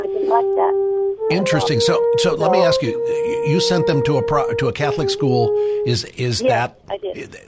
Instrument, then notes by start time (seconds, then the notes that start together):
horn
0.00 G4
1.18 A4
1.39 C5
1.58 A#4
2.43 C5
2.83 A#4
4.78 G#4
4.98 G4
5.15 G#4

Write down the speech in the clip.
I didn't like that. Interesting. So, so, so, let me ask you: You sent them to a pro, to a Catholic school. Is is yes, that I did.